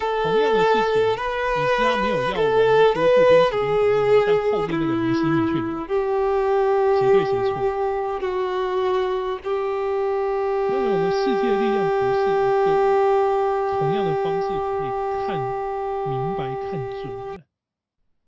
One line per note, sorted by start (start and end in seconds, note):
0.00 1.17 A4
1.17 2.34 B4
2.36 2.95 A4
2.95 3.51 B4
3.51 4.68 G#4
4.71 5.88 E4
5.88 8.21 G4
8.21 9.39 F#4
9.44 17.36 G4